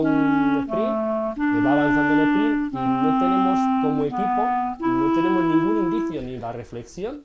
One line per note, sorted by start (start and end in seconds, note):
0.00 0.66 C#4
0.66 1.34 A3
1.36 2.71 D4
2.71 4.07 C4
4.07 4.75 B3
4.79 6.15 E4